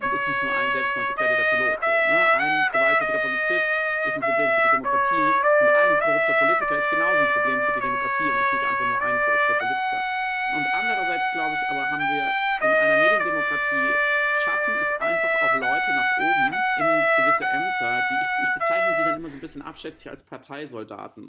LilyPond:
\new Staff \with { instrumentName = "trumpet" } { \time 4/4 \tempo 4 = 100 cis''2 dis''4 e''4 | fis''8 e''8 dis''2 e''4 | cis''4 d''4 e''4 d''4~ | d''4 cis''2 d''4 |
fis''1 | g''4 dis''4 d''2~ | d''4 e''4 fis''4 g''8 fis''8 | e''4 fis''2 e''4 | }